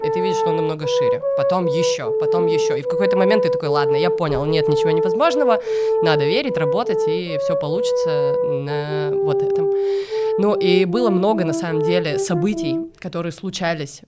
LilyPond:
\new Staff \with { instrumentName = "horn" } { \time 4/4 \tempo 4 = 149 a'2 b'4 cis''4 | b'4 a'2 b'4~ | b'4 a'4. gis'8 a'4~ | a'4 b'4 a'2 |
b'4 a'4 cis''4 b'4~ | b'4. a'8 g'2~ | g'4 a'4 g'4 f'4 | e'4 a'4 g'8 f'8 e'4 | }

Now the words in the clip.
и ты видишь, что он намного шире, потом еще, потом еще, и в какой-то момент ты такой, ладно, я понял, нет ничего невозможного, надо верить, работать, и все получится на вот этом. Ну, и было много, на самом деле, событий, которые случались